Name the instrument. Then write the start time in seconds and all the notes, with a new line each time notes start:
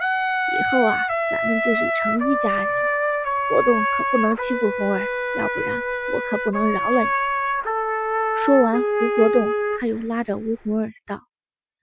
trumpet
0.00 F#5
1.09 E5
2.20 D5
3.24 C#5
4.37 B4
6.53 C#5
7.65 A4
8.73 G#4